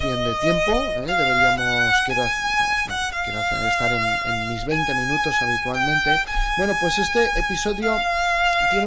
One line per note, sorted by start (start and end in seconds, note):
0.00 1.04 D#5
1.08 1.57 F5
1.57 2.09 F#5
2.09 2.88 G#5
2.89 3.12 F#5
3.12 4.68 F5
4.70 5.73 G#5
5.73 6.25 G5
6.27 7.81 G#5
7.81 8.85 F5